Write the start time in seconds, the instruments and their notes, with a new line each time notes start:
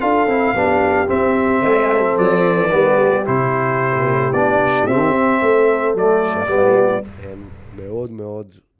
0.00 tuba D4, trombone F4, horn A4, trumpet F5
0.26 tuba C4, trombone E4
0.54 tuba B3, trombone D4, horn G4
1.06 trombone C4, tuba C4, trumpet E5
1.63 tuba A3, horn A4
2.16 tuba F3, trumpet D5
2.70 tuba G3, trombone B3, horn G4
3.24 tuba C3, trombone E4, trumpet C5
4.32 tuba B3, trombone D4, trumpet D5
4.86 tuba C4, trombone C4, trumpet E5
5.41 tuba A3, horn A4
5.94 tuba F#3, trombone A3, trumpet D5
6.47 tuba G3, trombone B3, horn G4